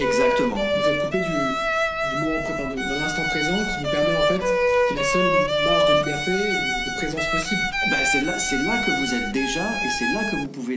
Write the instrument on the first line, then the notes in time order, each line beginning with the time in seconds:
violin
0.00 B4
0.56 D5
1.11 E5
2.76 F#5
3.84 D5
4.40 B4
4.96 C#5
5.48 D5
6.03 F#5
7.17 E5
7.44 F#5
7.72 G5
8.23 F#5
9.35 G#5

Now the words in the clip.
Exactement. Vous êtes coupé du, du moment de, de l'instant présent qui vous permet en fait qui est la seule marge de liberté ou de présence possible. Ben c'est là, c'est là que vous êtes déjà et c'est là que vous pouvez